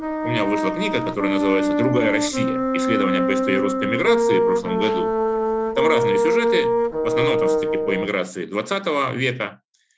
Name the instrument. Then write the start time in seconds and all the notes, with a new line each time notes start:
bassoon
0.00 D#4
1.17 D4
2.31 C4
4.03 A#3
4.63 A3
5.74 A#3
6.91 D#3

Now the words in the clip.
У меня вышла книга, которая называется «Другая Россия. Исследование по истории русской миграции» в прошлом году. Там разные сюжеты, в основном там все-таки по иммиграции 20 века.